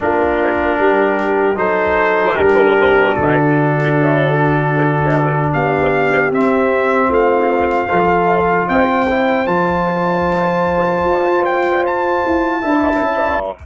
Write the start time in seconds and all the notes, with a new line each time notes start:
0.00 A#3 D4 F4 A#4
0.78 G3 G4
1.54 F#3 D#4 A4 C5
2.36 G3 D4 G4 A#4
3.14 D3 F#4 A4
5.52 B3 G4 F5
6.31 C4 E5
7.09 A3 F4 F5
7.88 F3 F4 A4
8.68 C4 C5 G5
9.09 E4
9.46 F3 F4 A5
11.04 F4
11.45 G5
11.86 A5
12.25 E4
12.61 D4 E4 E5
13.00 C#4